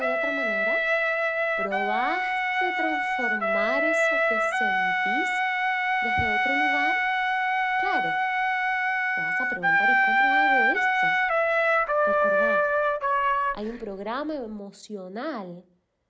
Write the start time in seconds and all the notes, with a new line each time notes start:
0.00 E5
1.71 F#5
3.40 E5
4.52 F#5
9.62 G5
10.75 F#5
11.30 E5
11.87 D5
13.00 C#5